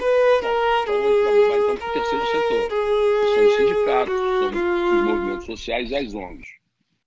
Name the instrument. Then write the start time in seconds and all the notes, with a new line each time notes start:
violin
0.00 B4
0.41 A#4
0.86 G#4
1.80 A#4
2.69 G#4
4.07 F#4
4.53 F4